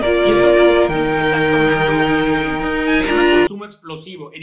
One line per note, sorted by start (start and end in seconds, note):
0.00 0.88 A#3
0.00 0.90 F4
0.00 3.47 A#4
0.00 0.88 D5
0.88 2.61 D#3
0.88 3.08 D#4
0.88 2.84 G5
2.61 3.05 D#4
2.85 3.04 G#5
3.04 3.47 D4
3.04 3.47 F4
3.04 3.47 A#5